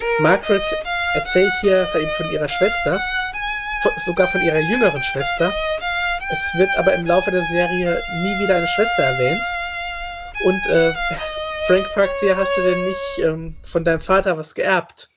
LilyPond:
\new Staff \with { instrumentName = "violin" } { \time 4/4 \tempo 4 = 145 ais'4 dis''4 f''4 fis''4 | dis''2 f''4 fis''4 | gis''2 g''4 gis''4 | g''8 f''8 dis''4 f''4 g''4~ |
g''4 gis''2 f''4~ | f''1~ | f''4 gis''4 fis''8 f''8 dis''4~ | dis''4 cis''2. | }